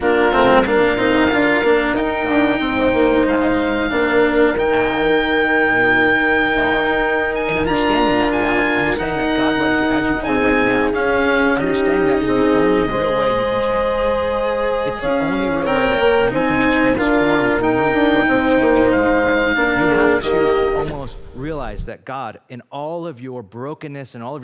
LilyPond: <<
  \new Staff \with { instrumentName = "oboe" } { \time 4/4 \tempo 4 = 92 ais'4 f''2 g''4~ | g''4 f''2 g''4~ | g''2.~ g''16 gis''8 ais''16~ | ais''8. gis''4 fis''2 gis''16~ |
gis''8. f''4 dis''2~ dis''16~ | dis''2. f''4 | g''4 gis''4 f''4 g''4~ | g''4 f''2 dis''4 | }
  \new Staff \with { instrumentName = "horn" } { \time 4/4 f'4 ais'2. | c''2 ais'2~ | ais'1~ | ais'2.~ ais'8. gis'16~ |
gis'4.~ gis'16 g'4 gis'4 c''16~ | c''2. cis''4~ | cis''4 c''4 ais'2 | c''2 ais'8 gis'8 g'4 | }
  \new Staff \with { instrumentName = "cello" } { \time 4/4 d'8 c'8 d'8 dis'8 f'8 d'8 dis'4~ | dis'2 d'4 dis'4~ | dis'2.~ dis'8. f'16~ | f'4.~ f'16 dis'2~ dis'16~ |
dis'8. cis'4 dis'2 gis'16~ | gis'1 | ais'4 dis'4 f'4 dis'4~ | dis'2 d'4 ais4 | }
  \new Staff \with { instrumentName = "bassoon" } { \time 4/4 ais8 a8 ais8 c'8 d'8 ais8 dis'8 d'8 | c'8 ais8 gis4 ais4 dis4~ | dis2 dis'4.~ dis'16 d'16~ | d'4.~ d'16 dis'2 c'16~ |
c'8. cis'2 c'4 gis16~ | gis2. cis'4 | c'8 ais8 c'4 d'4 dis'8 d'8 | c'8 ais8 gis4 ais4 dis4 | }
>>